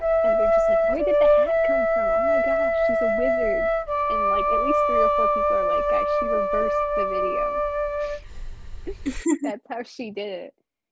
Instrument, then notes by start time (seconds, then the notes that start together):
flute
0.00 E5
0.98 D5
1.45 E5
3.86 D5